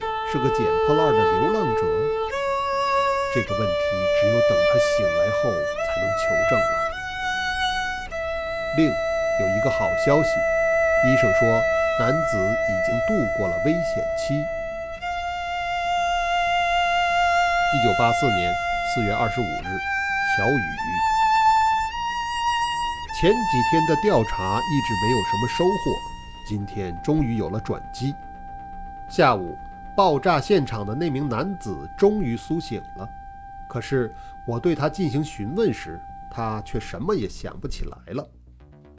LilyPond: \new Staff \with { instrumentName = "violin" } { \time 4/4 \tempo 4 = 52 a'2 cis''4 d''4~ | d''4 e''4 fis''4 e''4~ | e''1~ | e''4 f''2.~ |
f''4 g''4 a''4 ais''4 | a''4 ais''2 g''4~ | g''1~ | g''1 | }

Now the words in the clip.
是个捡破烂的流浪者？这个问题只有等他醒来后才能求证了。另有一个好消息，医生说男子已经度过了危险期。一九八四年四月二十五日，小雨。前几天的调查一直没有什么收获。今天终于有了转机。下午，爆炸现场的那名男子终于苏醒了。可是我对他进行询问时，他却什么也想不起来了。